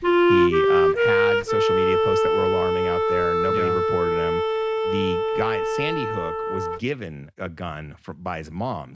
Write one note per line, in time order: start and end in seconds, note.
0.02 0.50 F4
0.50 0.94 G4
0.94 1.43 A#4
1.46 6.78 A4